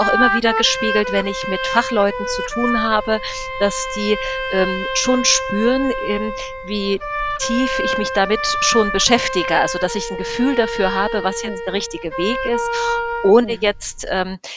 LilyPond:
\new Staff \with { instrumentName = "oboe" } { \time 4/4 \tempo 4 = 144 g'4 a'8 c''4 b'8 c''4~ | c''4 b'4 d''4 c''4~ | c''1~ | c''1~ |
c''8. d''4 c''2 d''16~ | d''4.~ d''16 c''2 ais'16~ | ais'1~ | ais'4 c''4 ais'2 | }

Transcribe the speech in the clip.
auch immer wieder gespiegelt, wenn ich mit Fachleuten zu tun habe, dass die ähm, schon spüren, ähm, wie tief ich mich damit schon beschäftige. Also dass ich ein Gefühl dafür habe, was jetzt der Mhm. richtige Weg ist ohne Mhm. jetzt ähm,